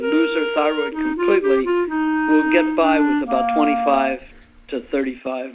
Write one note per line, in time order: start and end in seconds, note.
0.00 0.92 A#4
0.92 1.15 D#4
1.16 1.39 F4
1.40 1.63 G4
1.64 1.87 F4
1.87 2.79 D#4
2.79 3.24 D4
3.24 4.16 A#3